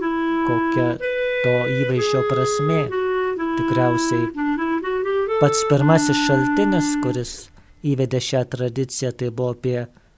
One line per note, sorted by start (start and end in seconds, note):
0.00 0.95 E4
0.99 1.94 B4
1.96 2.88 G#4
2.88 3.36 F#4
3.36 4.31 E4
4.34 4.57 D4
4.57 4.81 E4
4.81 5.03 F#4
5.03 5.27 G4
5.27 5.75 A4
5.76 7.19 D4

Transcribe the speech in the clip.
Kokia to įvaizdžio prasme? Tikriausiai pats pirmasis šaltinis, kuris įvedė šią tradiciją, tai buvo apie